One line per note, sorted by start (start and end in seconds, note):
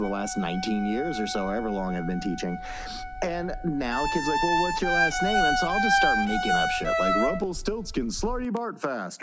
0.00 3.91 F#5
3.91 4.78 A5
4.82 5.11 G5
5.11 5.68 F#5
5.68 6.26 G5
6.26 6.84 F#5
6.84 7.42 E5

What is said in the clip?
the last 19 years or so, however long I've been teaching. And now kids like, well, what's your last name? And so I'll just start making up shit like Rumpelstiltskin, Slartibartfast,